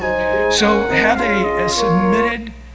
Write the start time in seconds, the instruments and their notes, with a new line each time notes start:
0.00 tuba F#3, trombone D#4, horn C5, trumpet G#5
0.32 tuba G#3
0.57 tuba A#3, trombone C#4, horn A#4, trumpet F#5
0.89 tuba C4, trombone D#4
1.15 tuba C#4, trombone F4, horn G#4, trumpet F5
1.43 trumpet D#5
1.76 tuba A#3, horn A#4, trumpet C#5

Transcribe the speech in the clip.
So have a, a submitted